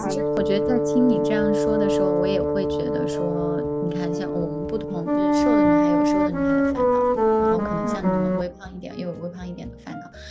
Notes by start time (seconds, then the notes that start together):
0.00 D3
5.04 D4
6.31 C#4
6.74 B3
7.15 A3
7.56 G#3
8.02 F#3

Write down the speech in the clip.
其实我觉得在听你这样说的时候，我也会觉得说，你看，像我们不同，就是瘦的女孩有瘦的女孩的烦恼。然后可能像你们微胖一点，又有微胖一点的烦恼，